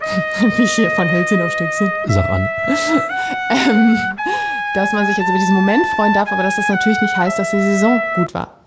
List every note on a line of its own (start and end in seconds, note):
0.00 2.07 D#5
2.08 3.09 E5
3.09 4.12 F#5
4.17 5.19 G#5
5.19 6.23 A5
6.25 6.72 G#5
6.72 7.24 F#5
7.25 8.27 E5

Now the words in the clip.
wie hier von Hölzchen auf Stöckchen, sag an. dass man sich jetzt über diesen Moment freuen darf, aber dass das natürlich nicht heißt, dass die Saison gut war.